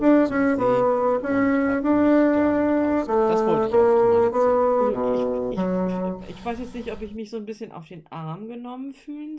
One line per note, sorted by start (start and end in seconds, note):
0.00 0.29 D4
0.29 0.57 C#4
0.57 1.19 B3
1.22 1.82 C#4
1.82 3.06 D4
3.07 3.69 A3
3.70 4.31 A#3
4.31 4.92 B3
4.92 5.54 B2
5.55 6.17 F#3